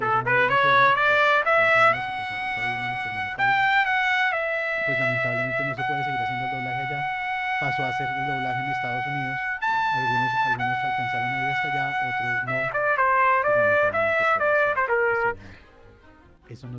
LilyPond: \new Staff \with { instrumentName = "trumpet" } { \time 4/4 \tempo 4 = 125 a'8 b'8 cis''4 d''4 e''4 | fis''2. g''4 | fis''4 e''2. | fis''1~ |
fis''1 | a''2 fis''2~ | fis''2 e''8 d''8 c''4 | d''4 e''4 d''8. c''16 ais'4 | }